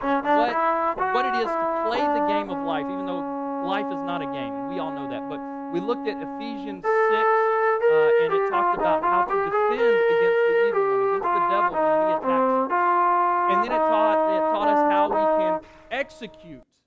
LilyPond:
\new Staff \with { instrumentName = "trombone" } { \time 4/4 \tempo 4 = 123 cis'8 d'8 e'4 fis'4 e'4 | d'4 cis'2.~ | cis'1~ | cis'2 a'2 |
ais'4 g'8 f'8 dis'8 f'8 g'8 gis'8 | ais'2 g'4 f'4 | dis'4 c'4 f'2 | dis'2 d'4 dis'4 | }